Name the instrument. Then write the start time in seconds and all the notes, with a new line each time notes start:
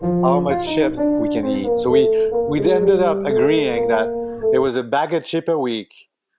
tuba
0.01 F3
0.49 F4
0.66 D#4
0.96 D4
1.42 C4
1.63 A#3
1.89 A3
2.31 A#3
2.58 G#3
2.81 G3
3.28 A3
3.74 A#3
4.41 A3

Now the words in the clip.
how much chips we can eat. So we we ended up agreeing that it was a bag of chip a week